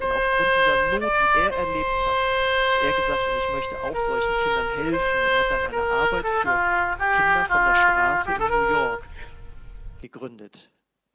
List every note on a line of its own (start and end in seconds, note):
0.00 1.00 C5
1.00 1.50 D5
1.50 3.92 C5
3.94 4.92 A#4
4.92 5.68 C5
5.72 6.22 A#4
6.23 6.45 A4
6.45 6.95 F4
6.99 7.48 G4
7.48 8.24 F4
8.26 8.38 G4
8.39 8.49 A4
8.49 9.00 A#4